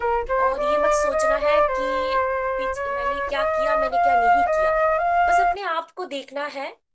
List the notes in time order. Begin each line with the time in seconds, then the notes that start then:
0.00 A#4
0.28 C5
0.57 D5
1.11 D#5
1.40 D5
1.68 C5
2.75 C#5
3.33 D#5
3.90 F5
4.46 D#5
4.98 F5